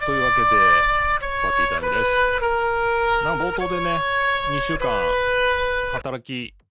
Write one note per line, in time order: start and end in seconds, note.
0.00 1.20 D5
1.21 1.81 C#5
1.81 2.41 B4
2.41 3.59 A#4
3.59 4.79 C#5
4.80 6.00 B4